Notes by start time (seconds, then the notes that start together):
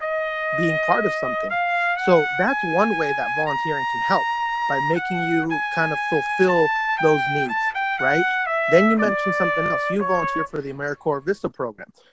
0.00 D#5
1.50 F5
1.96 F#5
2.47 G#5
3.46 A#5
4.95 F#5
5.49 G#5
6.48 A5
6.98 G5
7.48 A5
7.74 G5
7.98 F#5
8.46 E5
8.97 D5
9.99 C#5